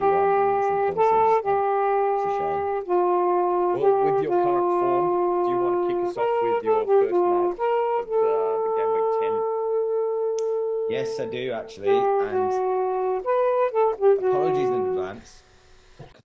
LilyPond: \new Staff \with { instrumentName = "saxophone" } { \time 4/4 \tempo 4 = 127 g'2 a'4 g'4~ | g'2 f'2 | g'4 f'2.~ | f'4 ais'4 a'8 g'8 f'4 |
ais'4 a'2.~ | a'1~ | a'4 g'4 fis'2 | b'4 a'8 g'8 fis'2 | }